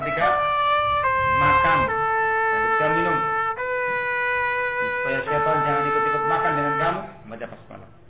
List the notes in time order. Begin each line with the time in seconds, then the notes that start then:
0.00 E5
0.20 D5
1.03 C5
1.87 A4
3.57 B4
5.26 A4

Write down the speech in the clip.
ketika makan dan ketika minum. Ini supaya syaitan jangan ikut-ikut makan dengan kamu, membaca basmalah.